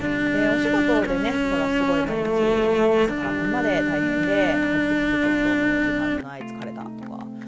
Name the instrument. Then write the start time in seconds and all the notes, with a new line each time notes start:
cello
0.00 D4
1.05 C#4
2.07 A3
3.08 D4